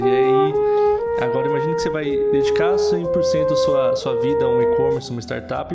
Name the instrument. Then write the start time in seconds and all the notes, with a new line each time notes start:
horn
0.00 G4
0.50 G#4
0.98 A#4
2.01 G#4
3.02 C5
4.01 A#4